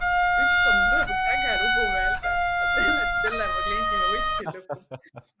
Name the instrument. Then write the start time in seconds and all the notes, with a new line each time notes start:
oboe
0.00 F5
1.06 F#5
2.22 F5
3.30 D#5